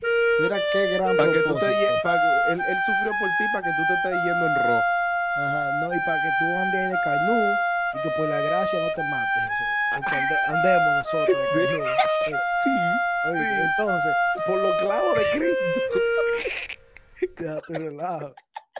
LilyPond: \new Staff \with { instrumentName = "clarinet" } { \time 4/4 \tempo 4 = 117 ais'4 d''4 ais'4 dis''4 | f''4 g''4 gis''4 g''4 | f''2.~ f''8 g''8~ | g''4. f''2 dis''8~ |
dis''4. g''4 gis''4 g''8~ | g''8 f''4 dis''8 cis''4 dis''4 | f''2 g''4 f''4 | dis''4 d''4 c''4 ais'4 | }